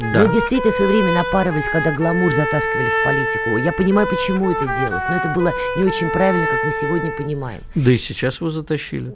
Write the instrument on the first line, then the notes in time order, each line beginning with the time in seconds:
oboe
0.00 G#4
0.24 A#4
0.53 B4
1.49 G#4
2.00 A4
3.90 B4
4.42 A4
4.66 G4
4.90 F#4
5.38 B4
5.85 A4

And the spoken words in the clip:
Да. Мы действительно в свое время напарывались, когда гламур затаскивали в политику. Я понимаю, почему это делалось, но это было не очень правильно, как мы сегодня понимаем. Да и сейчас его затащили.